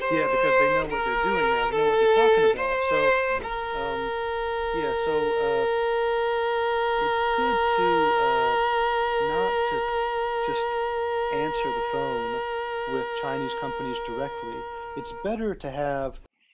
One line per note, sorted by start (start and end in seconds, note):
0.00 0.85 C5
0.90 1.71 A#4
1.71 2.55 A4
2.56 3.41 C5
3.43 15.26 A#4